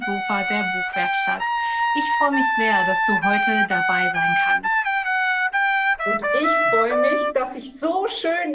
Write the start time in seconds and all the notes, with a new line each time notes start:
0.00 F#5
0.92 G5
1.38 A#5
2.31 A5
3.21 G5
3.69 F#5
4.14 G5
4.63 A5
4.84 G5
5.04 F#5
5.52 G5
5.98 E5
6.22 D5
6.42 E5
6.90 D5